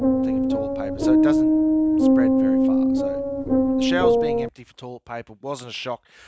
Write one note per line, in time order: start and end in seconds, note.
0.00 0.50 C4
0.50 1.00 C#4
1.00 2.00 D#4
2.00 2.96 C4
2.96 3.46 C#4
3.49 3.99 C4
4.00 4.49 A#3